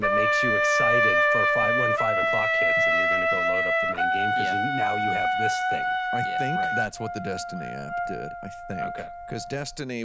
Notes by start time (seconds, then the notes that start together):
0.01 D5
1.97 E5
3.96 F#5
6.88 F5